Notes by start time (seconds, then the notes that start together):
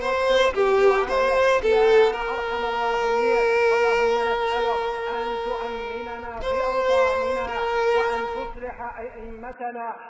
0.00 C5
0.54 G4
1.08 C5
1.62 A4
2.12 A#4
6.41 C5
7.47 A#4